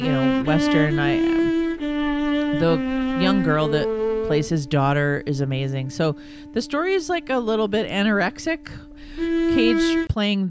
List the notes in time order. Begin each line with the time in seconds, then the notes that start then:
0.00 C4
0.46 D4
0.89 E4
1.79 D4
2.66 C4
3.59 A3
4.48 D4
9.18 E4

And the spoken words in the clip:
you know, western. I um, the young girl that plays his daughter is amazing. So the story is like a little bit anorexic. Cage playing